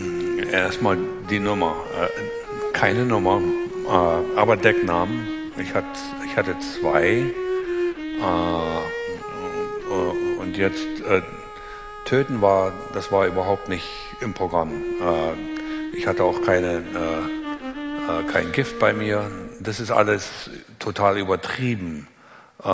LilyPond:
\new Staff \with { instrumentName = "viola" } { \time 4/4 \tempo 4 = 98 f'4 fis'4 gis'4 ais'4 | gis'8 fis'8 f'4 fis'4. f'8 | dis'4 cis'2 f'4 | fis'8 f'8 dis'4 ais'4 gis'4 |
fis'8 f'8 dis'4 gis'2~ | gis'1 | f'4 dis'4 f'4. dis'8~ | dis'8 d'16 c'16 d'4 ais2 | }